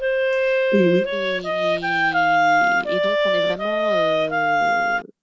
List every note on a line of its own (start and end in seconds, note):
0.00 1.05 C5
1.05 1.41 C#5
1.43 1.79 D#5
1.81 2.13 G5
2.13 2.84 F5
2.84 3.56 D5
3.57 4.29 D#5
4.30 5.01 F5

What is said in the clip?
Et oui. Et, et donc, on est vraiment euh,